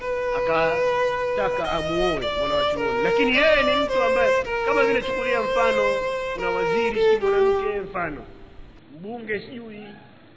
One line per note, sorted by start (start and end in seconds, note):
0.00 1.64 B4
1.64 2.19 D#5
2.21 2.76 D5
2.76 3.32 A#4
3.34 3.88 D5
3.88 4.44 C5
4.44 5.00 A#4
5.02 6.38 C5
6.38 6.93 A#4
6.94 7.21 A4
7.21 7.76 G4